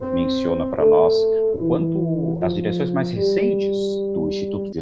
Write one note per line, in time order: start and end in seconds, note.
0.00 0.78 C4
0.78 1.57 A3
1.59 2.38 E3
2.40 3.15 F3
3.15 4.73 G3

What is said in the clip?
menciona para nós o quanto as direções mais recentes do Instituto de